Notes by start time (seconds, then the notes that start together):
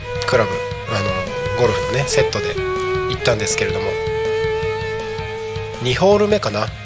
0.03 B4
0.85 C#5
1.27 B4
2.10 A4
2.33 G#4
2.55 F#4
3.19 G#4
3.37 A4